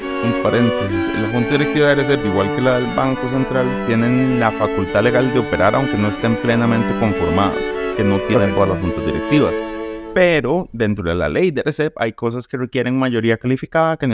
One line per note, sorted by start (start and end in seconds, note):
0.00 0.44 A#3
0.00 0.44 C#4
0.00 0.88 F#4
0.00 0.45 C#5
0.44 0.88 B3
0.44 0.89 B3
0.44 0.89 D5
0.88 1.34 C#4
0.88 1.30 E4
0.88 1.33 E4
0.88 1.79 G5
1.30 1.78 A3
1.30 1.77 C#4
1.30 3.07 A4
1.77 3.97 D4
1.77 2.20 D4
1.77 3.56 F#5
2.20 2.64 D3
2.67 2.88 D4
2.88 3.10 C#4
3.10 3.33 B3
3.10 3.97 B4
3.33 3.52 A3
3.52 3.96 G3
3.52 4.85 E5
3.97 4.88 A3
3.97 4.86 C#4
3.97 6.17 A4
4.85 5.75 D3
4.85 7.07 D4
4.85 6.62 F#5
5.75 5.96 D4
5.96 6.18 C#4
6.19 6.42 B3
6.19 7.08 B4
6.42 6.63 A3
6.63 7.07 G3
6.63 7.51 E5
7.07 7.51 A3
7.07 7.51 C#4
7.07 7.95 A4
7.51 7.75 D4
7.51 8.39 F#4
7.51 7.73 F#5
7.74 7.97 C#4
7.74 7.95 E5
7.95 8.19 B3
7.95 8.83 B4
7.95 8.81 D5
8.19 8.39 A3
8.39 8.61 G3
8.39 10.20 E4
8.61 8.83 E3
8.81 10.16 A3
8.81 10.18 A4
8.81 10.13 C#5